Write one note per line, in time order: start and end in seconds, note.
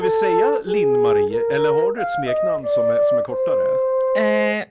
0.00 0.64 A4
0.66 1.30 G#4
1.30 1.95 A#4
1.96 2.26 F5
2.26 2.59 D#5
2.62 3.28 D5
3.28 4.57 C5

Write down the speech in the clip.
vi säga Linn-Marie eller har du ett smeknamn som är, som är kortare? Eh,